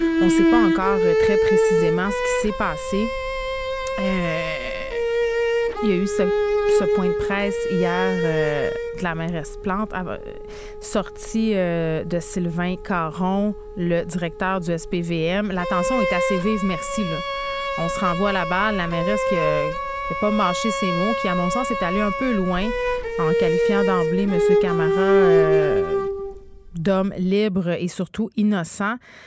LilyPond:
\new Staff \with { instrumentName = "viola" } { \time 4/4 \tempo 4 = 73 e'4 a'4. b'8 c''4~ | c''2 ais'4 gis'4~ | gis'4 ais'2 gis'4~ | gis'1~ |
gis'2. c''4 | cis''2. c''4 | cis''2.~ cis''8 b'8 | ais'4. gis'8 g'2 | }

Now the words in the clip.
On ne sait pas encore très précisément ce qui s'est passé. il y a eu ce, point de presse hier de la mairesse Plante, sortie de Sylvain Caron, le directeur du SPVM. L'attention est assez vive, merci. Là. On se renvoie à la balle. La mairesse qui a qui n'a pas mâché ses mots, qui, à mon sens, est allé un peu loin en qualifiant d'emblée M. Camara euh, d'homme libre et surtout innocent.